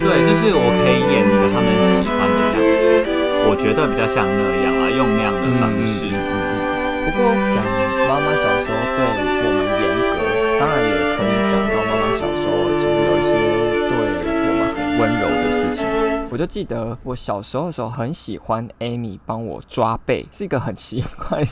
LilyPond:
<<
  \new Staff \with { instrumentName = "violin" } { \time 4/4 \tempo 4 = 118 b'4 d''4 b'4 d''4 | e''4 c''4 d''4 e''4~ | e''1 | g''2. a''4 |
g''4 a''2 g''4~ | g''4 f''4 e''2 | d''1 | e''4 f''2 e''4 | }
  \new Staff \with { instrumentName = "violin" } { \time 4/4 g'4 a'4. g'8 a'4 | b'4 a'4 g'2~ | g'1~ | g'2 b'4 c''4 |
d''4 e''4 d''2 | cis''4 d''2 cis''4 | a'1~ | a'2 gis'4 a'4 | }
  \new Staff \with { instrumentName = "viola" } { \time 4/4 e'4 d'2~ d'8 c'8 | b4 e'8 f'8 e'8 d'8 c'4~ | c'1 | d'2 g'2~ |
g'2 fis'4 g'4 | a'2 ais'4 a'8 g'8 | f'1 | e'4 d'4 b4 cis'4 | }
  \new Staff \with { instrumentName = "cello" } { \time 4/4 e4 fis4 g4 fis4 | gis4 a4 b4 c'4~ | c'1 | b2 g4 c'4 |
b4 c'4 d'4 e'4 | a4 d'4 g4 a4 | d2. d'4 | cis'4 d'2 a4 | }
>>